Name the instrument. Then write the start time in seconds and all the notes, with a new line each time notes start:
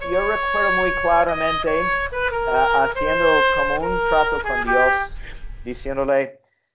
oboe
0.00 C#5
1.27 D#5
1.66 C#5
2.12 B4
2.31 A#4
2.95 C5
3.81 A#4
4.44 G#4
4.66 G4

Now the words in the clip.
yo recuerdo muy claramente uh, haciendo como un trato con Dios, diciéndole,